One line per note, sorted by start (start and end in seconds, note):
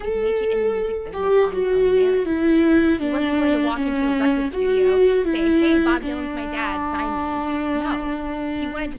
0.00 1.11 A4
1.13 1.50 G4
1.52 2.25 F#4
2.25 2.99 E4
2.99 3.74 D4
3.75 4.50 C#4
4.52 5.24 F#4
5.24 5.99 E4
6.02 8.97 D4